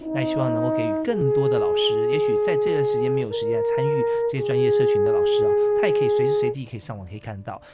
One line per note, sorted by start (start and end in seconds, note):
0.00 1.08 D#4
1.08 3.26 G#4
3.30 4.36 A#4
4.36 6.54 G#4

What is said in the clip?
那也希望能够给予更多的老师，也许在这段时间没有时间来参与这些专业社群的老师啊，他也可以随时随地可以上网可以看到。